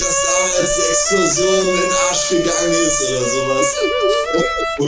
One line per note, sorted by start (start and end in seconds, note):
0.00 0.52 C#5
0.52 1.05 D5
1.05 1.32 E5
1.35 1.62 D5
1.62 2.13 C#5
2.13 3.20 D5
3.20 3.72 C#5
3.72 4.25 D5
4.25 4.78 E5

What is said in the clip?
dass damals die Explosion in den Arsch gegangen ist oder sowas. um